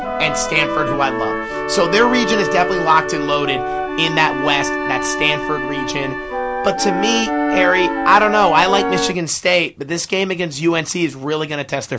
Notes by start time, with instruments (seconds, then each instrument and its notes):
0.00 bassoon G#3, clarinet B3, oboe B4, flute E5
0.50 clarinet E4, flute D5
0.97 bassoon A3, oboe A4, flute C#5
1.46 bassoon D3, clarinet F#4, flute D5
3.39 oboe D5, flute F#5
3.84 bassoon D4, flute A5
6.28 bassoon B3, flute G5
6.75 bassoon C#4, clarinet E4, oboe A4
7.23 bassoon D4, clarinet D4, flute F#5
7.70 bassoon C#4, clarinet E4, flute A5
7.95 flute G5
8.18 clarinet D4, bassoon D4, flute F#5
8.42 oboe B4
8.64 bassoon A#3, clarinet C#4, oboe C#5